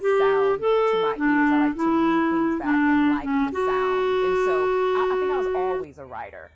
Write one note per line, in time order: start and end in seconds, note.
0.00 0.59 G4
0.59 1.16 A4
1.16 1.75 D4
1.75 2.61 E4
2.61 3.20 D4
3.21 3.50 C#4
3.52 5.84 F#4